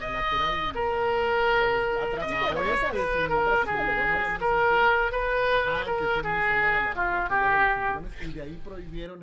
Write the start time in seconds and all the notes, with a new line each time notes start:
0.00 D#5
0.75 A#4
2.20 D#5
2.55 C#5
2.94 B4
3.29 A#4
3.66 G#4
4.40 A#4
5.12 B4
5.86 A#4
6.23 G#4
6.95 F4
7.29 G4